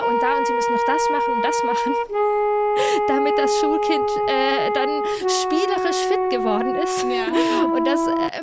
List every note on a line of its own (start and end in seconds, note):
0.00 2.06 A#4
2.08 5.18 G#4
5.18 7.25 F#4
7.26 8.29 E4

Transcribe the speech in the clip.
und da und sie müssen noch das machen und das machen. damit das Schulkind äh, dann spielerisch fit geworden ist. Ja. Und das äh,